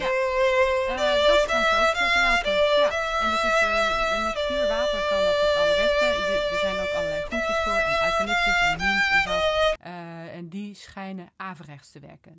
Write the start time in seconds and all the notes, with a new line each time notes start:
0.00 C5
0.97 D5
1.48 E5
1.94 F5
2.44 D5
2.90 E5
4.35 D5
7.31 E5
8.26 F5
8.79 G5
9.26 D#5